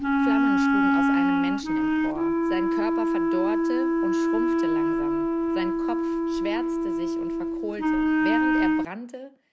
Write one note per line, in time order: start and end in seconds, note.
0.00 1.61 C#4
1.62 2.12 D#4
2.12 7.75 E4
7.78 8.85 D#4